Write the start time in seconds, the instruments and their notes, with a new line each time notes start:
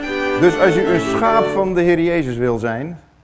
0.00 cello B3, viola D4, violin G5
0.06 violin G4
0.43 cello A3, violin A4 F#5
0.82 cello A2, viola C#4, violin E5
1.05 violin G4
1.23 cello D3, viola A3, violin F#4 D5